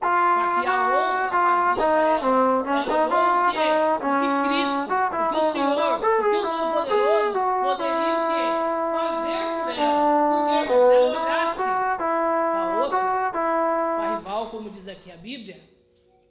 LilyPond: \new Staff \with { instrumentName = "trombone" } { \time 4/4 \tempo 4 = 135 f'4. fis'4. f'4 | dis'4 c'4 cis'8 dis'8 f'4 | dis'4 cis'2 fis'8 e'8 | dis'8 cis'8 e'8 a'8 gis'8 e'4 gis'8~ |
gis'8 fis'4 e'2~ e'8~ | e'2 d'2 | b4 e'4 fis'4 e'4~ | e'4 fis'4 e'2 | }